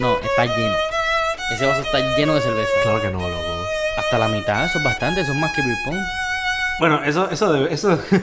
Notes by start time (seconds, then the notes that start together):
0.00 B4
0.23 C#5
0.45 D#5
0.91 E5
1.38 F#5
1.58 E5
1.83 D#5
2.23 C#5
3.19 D#5
4.53 F#5
4.99 G#5
5.91 F#5